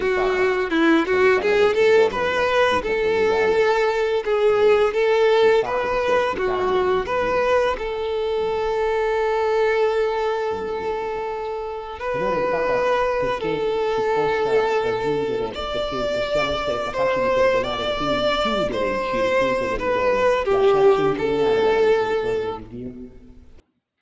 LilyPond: \new Staff \with { instrumentName = "violin" } { \time 4/4 \tempo 4 = 85 fis'4 e'8 fis'8 gis'8 a'8 b'4 | a'2 gis'4 a'4 | b'4 fis'4 b'4 a'4~ | a'1~ |
a'4 b'2 a'4~ | a'2 d''2 | c''4 d''4. c''4. | b'4 g'4 a'2 | }